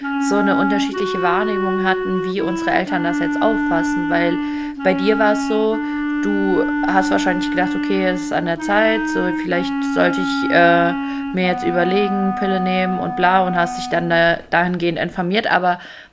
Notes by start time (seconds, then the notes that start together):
0.00 C#4
0.91 F#4
2.35 E4
2.86 D4
4.75 C#4
5.68 D4
8.56 D#4
9.48 C#4
11.39 B3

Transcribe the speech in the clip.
so eine unterschiedliche Wahrnehmung hatten, wie unsere Eltern das jetzt auffassen. Weil bei dir war es so, Du hast wahrscheinlich gedacht, okay, es ist an der Zeit, so vielleicht sollte ich äh, mir jetzt überlegen, Pille nehmen und bla und hast dich dann da, dahingehend informiert, aber